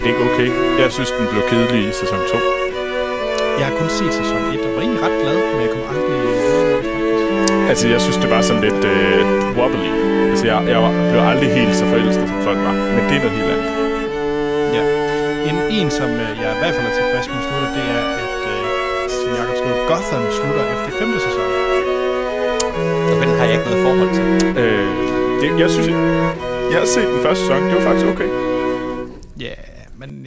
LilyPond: <<
  \new Staff \with { instrumentName = "violin" } { \time 4/4 \tempo 4 = 66 b'8 cis''8 dis''4 cis''4 d''4 | e''4 cis''4. b'4 cis''8~ | cis''8 d''4 b'4 a'4 d''8~ | d''4. e''2 fis''8~ |
fis''2 g''4 fis''4~ | fis''8 e''8 dis''4 e''4 fis''8 e''8 | dis''4 cis''2 b'4~ | b'8 cis''8 dis''4 cis''4 b'4 | }
  \new Staff \with { instrumentName = "violin" } { \time 4/4 fis'4 b'4 cis''4 b'4~ | b'4 a'4. fis'8 gis'8 a'8~ | a'4. g'4 e'4 a'8~ | a'4. b'4 a'4.~ |
a'2 b'4 cis''8 d''8 | cis''4 b'2 cis''4~ | cis''8 b'4. ais'4 fis'4 | gis'8 ais'8 b'4 ais'4 fis'4 | }
  \new Staff \with { instrumentName = "viola" } { \time 4/4 dis'8 e'8 fis'2. | e'2~ e'8 d'4 e'8~ | e'8 d'2 cis'4 d'8~ | d'2~ d'8 cis'4 d'8~ |
d'2. cis'4 | fis'2 gis'4 fis'4~ | fis'8 gis'16 a'16 gis'4 fis'8 e'8 dis'4 | e'4 fis'4. e'8 dis'4 | }
  \new Staff \with { instrumentName = "cello" } { \time 4/4 b,4 b4 ais4 b8 a8 | gis4 a4. b4 a8 | g8 fis4 g4 a8 g8 f8~ | f8 fis4 g4 a4 d8~ |
d4. d'8 b4 ais4~ | ais4 b4 gis4 ais4 | b4 e4 fis4 b,4 | e4 b,4 fis4 b,4 | }
>>